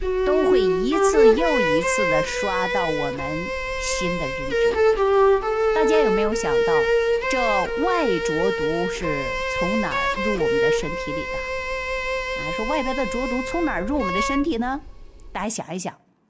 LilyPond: \new Staff \with { instrumentName = "viola" } { \time 4/4 \tempo 4 = 133 fis'2 g'8 a'8 b'4 | c''4 b'2 c''4~ | c''2 ais'8 a'8 g'4 | a'2 ais'2 |
c''4 ais'2. | c''2 cis''8 c''8 ais'4 | c''1~ | c''2. cis''4 | }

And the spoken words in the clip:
都会一次又一次的刷到我们新的认知。大家有没有想到，这外浊毒是从哪儿入我们的身体里的？啊，说外边的浊毒从哪儿入我们的身体呢？大家想一想，